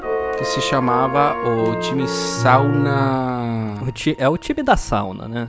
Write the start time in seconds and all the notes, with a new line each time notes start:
0.00 A3 F#4 C5 D#5
0.41 F4
0.79 A#3 A#4 C#5
1.56 F3 D#4 A4 C5
1.98 C#4 A#4
2.35 A#2 F4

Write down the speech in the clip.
que se chamava o time Sauna. O ti- é o time da sauna, né?